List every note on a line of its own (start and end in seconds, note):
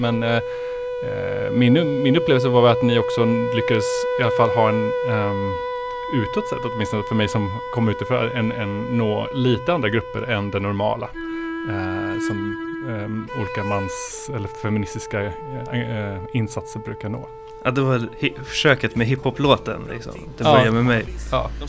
0.00 11.13 B4
11.13 13.27 E4
13.27 14.11 B4
14.11 20.54 A4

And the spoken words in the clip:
men eh, eh, min, min upplevelse var att ni också lyckades i alla fall ha en um, utåt sett, åtminstone för mig som kom utifrån, en, en nå lite andra grupper än det normala. Eh, som eh, olika mans eller feministiska eh, insatser brukar nå. Ja, det var försöket med hiphop-låten liksom. Det Ja. börjar med mig. Ja. De